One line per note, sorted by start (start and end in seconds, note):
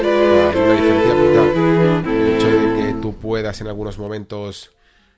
0.00 0.51 G#3
0.00 0.51 F4
0.00 0.54 B4
0.00 0.52 D5
0.52 1.04 A3
0.52 1.03 E4
0.52 1.54 A4
0.52 0.78 C5
0.78 2.04 B4
1.03 1.53 D3
1.03 1.53 F4
1.53 2.03 E3
1.53 1.79 E4
1.53 2.03 G#4
1.81 2.03 D4
2.03 3.07 A2
2.03 3.05 C4
2.03 3.05 E4
2.03 3.06 A4